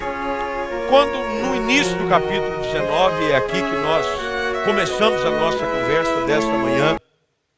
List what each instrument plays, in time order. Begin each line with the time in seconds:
0.00 double bass C#4, cello F4, flute G#4, violin C#5
0.69 double bass A#3, flute A#4
1.39 double bass F#3, cello F#4
1.76 double bass F3
2.10 double bass D#3, violin D#5
2.77 double bass G#3, cello G#4, flute C5
3.47 double bass C#4, flute C#5, violin E5
3.84 double bass B3
4.17 double bass A#3, cello F#4, violin F#5
4.53 violin E5
4.87 double bass B3, flute B4, violin D#5
5.22 double bass A3
5.55 double bass G#3, cello E4, violin E5
6.25 double bass A3, flute A4, violin C#5
6.63 flute G#4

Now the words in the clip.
Quando no início do capítulo 19, é aqui que nós começamos a nossa conversa desta manhã,